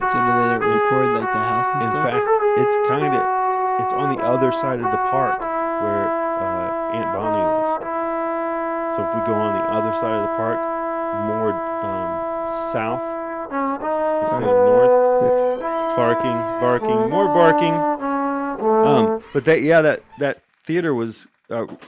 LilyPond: \new Staff \with { instrumentName = "trombone" } { \time 4/4 \tempo 4 = 100 fis'4 gis'4 fis'4. gis'16 a'16 | gis'4 fis'2 e'4 | fis'4 e'2. | dis'4 e'2.~ |
e'1~ | e'2~ e'8 cis'8 dis'4 | b2 e'2 | a8 d'4. cis'4 a4 | }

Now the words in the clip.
So do they record like the house and In stuff? fact, it's kind of it's on the other side of the park where uh, Aunt Bonnie lives. So if we go on the other side of the park, more um, south instead Right. of north, Yeah. barking, barking, more barking. Um, but that yeah, that that theater was uh,